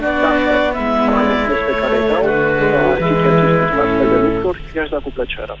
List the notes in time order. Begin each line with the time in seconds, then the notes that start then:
0.00 B3 D4 F#4 D5
0.73 G#3 B3 E4 E5
1.12 D5
1.49 A3 C#5
2.21 D3 F#4 B4
2.58 G#3
2.81 F#3
2.99 E3 G#3 E4
3.71 A2 C#4 A4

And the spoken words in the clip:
Dacă banii în plus pe care îi dau ar fi cheltuiți pentru astfel de lucruri, i-aș da cu plăcere.